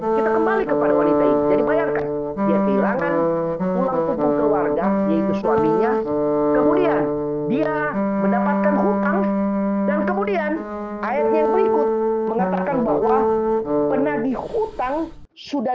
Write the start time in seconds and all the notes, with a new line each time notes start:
0.00 A3
0.65 D3
2.35 G3
2.96 E3
3.58 F#3
3.91 E3
4.16 D3
4.81 G3
5.42 A3
6.03 D3
7.92 G3
10.53 G#3
11.15 A3
12.37 F#3
12.69 E3
12.85 D3
13.00 A3
13.63 D3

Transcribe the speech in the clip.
kita kembali kepada wanita ini. Jadi bayangkan, dia kehilangan tulang punggung keluarga, yaitu suaminya. Kemudian dia mendapatkan hutang dan kemudian ayat yang berikut mengatakan bahwa penagih hutang sudah